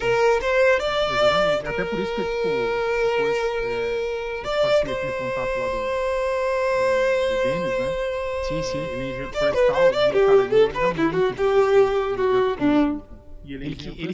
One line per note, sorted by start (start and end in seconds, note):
0.00 0.40 A#4
0.41 0.79 C5
0.79 1.60 D5
1.65 4.44 A#4
4.44 4.84 D5
4.86 9.32 C5
9.34 9.54 D5
9.54 9.73 B4
9.73 9.92 C5
9.92 10.13 D5
10.13 10.50 G4
10.50 10.70 A4
10.74 10.94 B4
10.97 11.13 E4
11.13 11.33 F#4
11.37 12.16 G4
12.16 12.57 F#4
12.59 12.99 D4